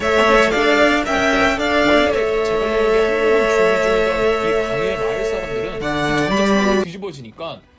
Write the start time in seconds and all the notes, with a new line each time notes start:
0.00 A3 A4 C#5 E5
0.50 D4 D5 F5
1.04 C#4 A#4 E5 G5
1.56 D4 A4 D5 F5
2.11 A3 C#5 E5
5.80 D3 D5 F#5
6.29 G3 G4 B5
6.60 F#4